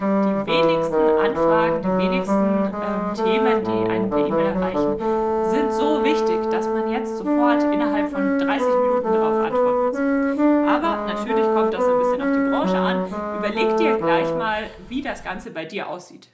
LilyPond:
\new Staff \with { instrumentName = "bassoon" } { \time 4/4 \tempo 4 = 133 g4 e4 dis4 e4 | fis4 g4 gis4 a4 | a,4 d8 e8 fis8 d8 a4~ | a1 |
d'2 cis'4 b4 | a4 b4 cis'4 d'4 | gis4 a4 b4 cis'4 | fis4 gis4 a4 e4 | }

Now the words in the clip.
Die wenigsten Anfragen, die wenigsten ähm, Themen, die einen per E-Mail erreichen, sind so wichtig, dass man jetzt sofort innerhalb von 30 Minuten darauf antworten muss. Aber natürlich kommt das ein bisschen auf die Branche an. Überleg dir gleich mal, wie das Ganze bei dir aussieht.